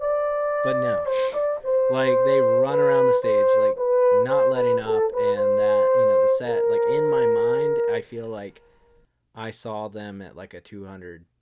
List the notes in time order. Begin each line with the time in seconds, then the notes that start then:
0.00 D5
1.06 C5
1.33 D5
1.64 C5
2.69 B4
3.22 C5
3.76 B4
4.28 C5
4.54 B4
4.85 A4
5.13 B4
5.36 C5
6.45 A#4